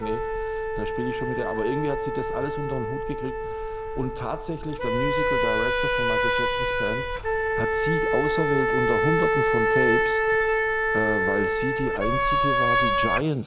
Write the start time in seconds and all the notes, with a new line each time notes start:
0.00 A4
4.78 B4
7.24 A4
11.99 C#5